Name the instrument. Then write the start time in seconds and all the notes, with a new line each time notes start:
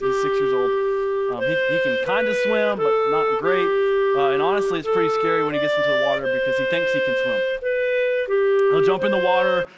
clarinet
0.01 G4
1.38 C5
2.06 B4
2.77 A4
3.42 G4
4.83 A4
5.51 D5
6.21 C5
7.61 B4
8.28 G4
8.97 C5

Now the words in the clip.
he's six years old. Um, he, he can kind of swim, but not great. Uh, and honestly, it's pretty scary when he gets into the water because he thinks he can swim. He'll jump in the water,